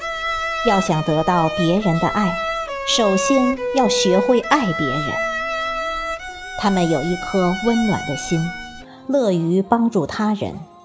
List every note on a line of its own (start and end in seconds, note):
0.00 0.88 E5
0.91 1.79 D#5
1.81 2.67 E5
2.67 3.55 C#5
3.57 4.43 B4
4.43 6.18 E5
6.18 8.83 F#5